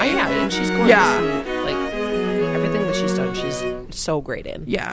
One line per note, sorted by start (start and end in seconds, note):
0.00 0.24 A#3
0.00 0.49 C#4
0.00 0.26 C#5
0.00 0.25 F#5
0.25 0.49 G#3
0.25 0.50 B4
0.25 0.48 E5
0.48 0.97 F#3
0.48 0.72 D#4
0.48 0.95 A#4
0.48 0.96 F#5
0.75 0.98 C#4
0.95 1.20 G#3
0.95 1.19 B3
0.95 1.42 G#4
0.95 1.44 E5
1.19 1.44 A#3
1.19 1.43 C#4
1.44 1.68 B3
1.44 1.67 D#4
1.44 1.90 F#4
1.44 2.40 D#5
1.67 1.92 A#3
1.67 1.91 C#4
1.90 2.14 G#3
1.90 2.86 B3
1.90 2.86 G#4
2.14 2.38 F#3
2.39 2.87 E3
2.39 3.34 C#5
2.86 3.35 F#3
2.86 3.34 A#3
2.86 3.84 F#4
3.34 3.83 B2
3.34 3.81 F#3
3.34 3.81 D#5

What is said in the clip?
Oh, yeah, and she's gorgeous. Yeah. And like everything that she's done, she's so great in. Yeah.